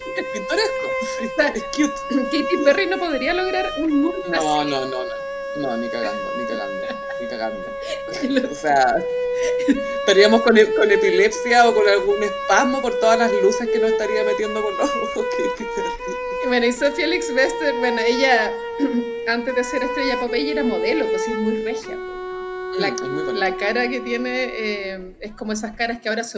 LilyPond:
\new Staff \with { instrumentName = "violin" } { \time 4/4 \tempo 4 = 77 c''2 cis''2 | dis''4 cis''2.~ | cis''2.~ cis''8 b'8~ | b'8 cis''4 a'4 b'4 cis''8~ |
cis''8 b'4 a'8 b'8 cis''4 b'8 | ais'8 b'4 ais'2~ ais'8~ | ais'4 b'4 a'2 | fis'1 | }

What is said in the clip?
Es pintoresco. Sí, sea, es cute. Katy Perry no podría lograr un mundo No, así. no, no, no. No, ni cagando, ni cagando, ni cagando. O sea, estaríamos con, e- con epilepsia o con algún espasmo por todas las luces que nos estaría metiendo por los ojos Katy Perry. Y bueno, y Sofía Alex bueno, ella, antes de ser estrella pop, ella era modelo, pues sí es muy regia. La, Mm, muy la cara que tiene eh, es como esas caras que ahora se